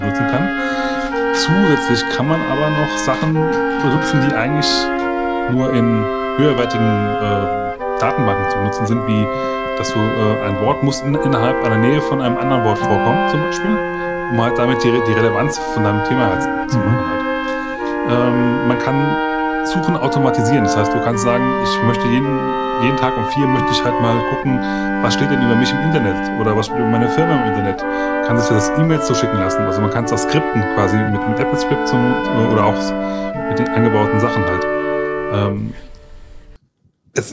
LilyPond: <<
  \new Staff \with { instrumentName = "flute" } { \time 4/4 \tempo 4 = 54 f''4 g''4 gis''4 g''4 | f''4 e''4 f''4 g''4 | e''2 c''4 f''8 g''8 | gis''2 g''4 gis''4~ |
gis''4 g''4 f''4 ais''4 | a''2 g''2 | fis''4 d''4 e''4 fis''4~ | fis''4 e''4. d''4. | }
  \new Staff \with { instrumentName = "oboe" } { \time 4/4 gis'4 ais'4 c''4 ais'4 | gis'8 ais'8 c''2 d''4 | c''2 g'4 c''4~ | c''4 cis''4 ais'4 c''4 |
ais'2~ ais'8 c''8 d''4 | dis''4 d''8 c''8 b'2 | a'4 g'8 fis'8 e'4 a'4 | b'2 a'2 | }
  \new Staff \with { instrumentName = "clarinet" } { \time 4/4 cis'2 dis'4 cis'8 dis'8 | f'4 g'4 gis'4 g'4~ | g'2 e'4 f'4~ | f'2 dis'2 |
f'4 dis'4 d'4 g'4~ | g'4 fis'4 d'2 | cis'4 d'4 a'8 g'8 fis'8 e'8 | d'2 cis'4 fis'4 | }
  \new Staff \with { instrumentName = "bassoon" } { \time 4/4 cis'8 c'8 ais4 gis4 ais8 c'8 | cis'4 c'2 b4 | c'4 c4 ais4 gis8 g8 | f4 ais4 dis'8 cis'8 c'4 |
d'4 dis'4 ais8 a8 g4 | c'4 d'4 g2 | a4 b4 cis'4 d'8 cis'8 | b8 a8 g4 a4 d4 | }
>>